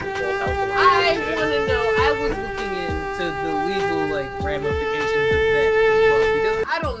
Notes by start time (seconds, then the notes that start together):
0.01 G4
1.15 A4
2.32 G4
4.63 A4